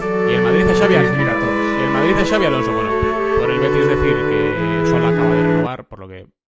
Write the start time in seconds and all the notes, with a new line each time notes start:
0.00 F#3 F#4 A4 D5
1.15 G#3 E4 B4
2.28 A3 C#5
2.85 F#4 A4
3.15 G4
3.42 D3 F#4 B4
4.55 E3 E4 G#4
5.11 D4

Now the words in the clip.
y el Madrid de Xavi Betis mira a todos. y el Madrid de Xavi Alonso, bueno, por el Betis decir que Sola acaba de renovar, por lo que